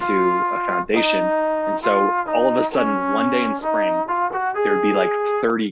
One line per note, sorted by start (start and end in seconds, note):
0.00 0.87 F4
0.95 1.82 D#4
1.82 2.26 F4
2.26 2.71 D#4
2.75 3.62 C#4
3.62 4.07 D#4
4.08 4.30 F4
4.32 4.55 F#4
4.55 5.45 G#4